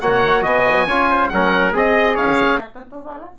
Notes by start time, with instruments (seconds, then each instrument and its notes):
0.00 bassoon A#3, trombone F#4, trumpet C#5, oboe F#5
0.42 bassoon B3, trumpet D#5, oboe G#5
0.86 bassoon C#4, trombone F4, trumpet C#5
1.10 trumpet C5
1.28 bassoon F#3, trombone C#4, trumpet A#4, oboe F#5
1.73 bassoon C4, trombone G#4, oboe D#5, trumpet D#5
2.14 bassoon C#4, trumpet C#5, oboe F5